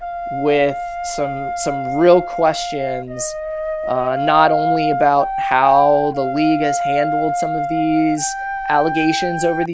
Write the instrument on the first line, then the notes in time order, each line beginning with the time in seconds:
flute
0.00 F5
3.06 D#5
4.08 F5
5.11 G5
6.12 F5
8.16 G5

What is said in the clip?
with some some real questions uh, not only about how the league has handled some of these allegations over the